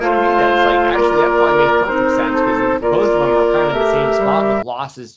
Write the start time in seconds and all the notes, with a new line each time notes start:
0.00 A3 F4 C5 F5
0.93 A#3 A#4 D5
1.87 C4 D#4 C5
2.32 A4
2.80 A#3 F4 A#4 D5
3.71 A3 G4 E5
4.18 G3